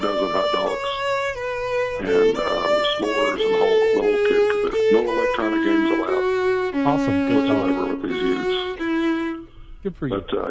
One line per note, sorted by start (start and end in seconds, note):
0.00 0.67 D5
0.67 1.35 C#5
1.35 2.02 B4
2.06 2.35 A4
2.35 3.02 D5
3.02 3.36 C#5
3.38 4.01 A4
4.01 4.68 G#4
4.71 5.04 A4
5.07 5.40 B4
5.41 6.07 E4
6.07 6.73 F#4
6.73 8.07 C#4
8.09 8.76 F#4
8.79 9.46 E4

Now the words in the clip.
dozen hot dogs and um, s'mores and the whole the whole kit. and caboodle. No electronic games allowed Awesome. whatsoever with these youths. Good for you. But uh,